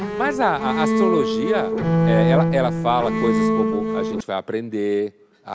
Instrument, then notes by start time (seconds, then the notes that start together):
double bass
0.00 G#3
0.59 A3
1.81 E3
3.04 A3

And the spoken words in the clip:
Mas a, a astrologia, é, ela, ela fala coisas como a gente vai aprender, a